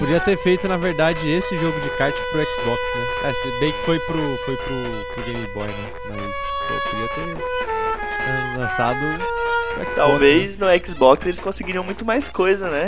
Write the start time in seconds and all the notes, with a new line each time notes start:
0.00 B4
0.15 F#4
0.31 B4
6.13 C#5
7.38 B4
7.66 A4
7.96 G#4
8.60 F#4
8.88 G#4
9.18 A#4
9.81 B4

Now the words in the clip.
podia ter feito, na verdade, esse jogo de kart pro Xbox, né? É, se bem que foi pro, foi pro, pro Game Boy, né? Mas, pô, podia ter lançado Xbox. Talvez no Xbox eles conseguiriam muito mais coisa, né?